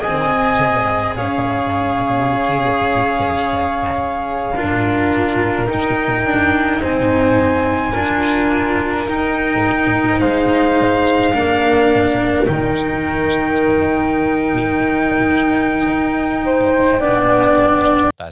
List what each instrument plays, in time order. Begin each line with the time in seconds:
0.00 double bass C4, cello G#4, flute D#5, violin G#5
1.16 double bass C#4, flute C#5, violin F5
4.55 double bass D4, cello F4, flute A#4
5.65 cello D#4, double bass D#4, violin G5
6.25 double bass D4
6.80 double bass C4, flute C5, violin G#5
7.92 double bass D4, cello F4, flute A#4
9.07 cello D#4, double bass D#4, violin G5
10.20 double bass G#3, flute C5, violin F5
11.33 double bass A#3, cello D4, flute A#4
12.46 double bass D#3, cello D#4, violin G5
15.87 double bass D#4
16.45 flute C5
16.99 double bass B3, cello D4, flute D5